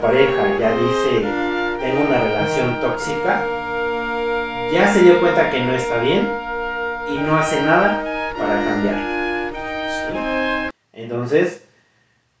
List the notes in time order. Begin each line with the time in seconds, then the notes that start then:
0.00 A#3 G4 A#4 C#5
0.33 G#4
0.61 C4 G#4 C5 D#5
1.21 D4 F4 A#4 F5
1.78 D#4 G5
2.40 D#3
2.99 A#3 D4 F5
7.15 D#4 G5
8.04 G#5
8.34 D4 F4 A#5
8.79 D#4
8.92 F4 G#5
9.51 D#4 G5
10.12 C4 C5 G#5